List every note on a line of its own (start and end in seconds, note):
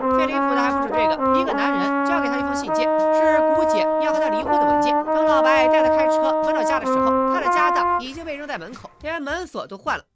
0.00 0.30 C4
0.30 0.89 C#4
0.90 1.18 D#4
1.18 1.47 C4
1.51 2.67 C#4
2.67 4.45 D#4
4.46 5.05 D4
5.05 6.82 D#4
6.82 7.41 C4
7.43 8.03 F4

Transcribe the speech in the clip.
最离谱的还不止这个，一个男人交给他一封信件，是古姐要和他离婚的文件。等老白带他开车回到家的时候，他的家当已经被扔在门口，连门锁都换了。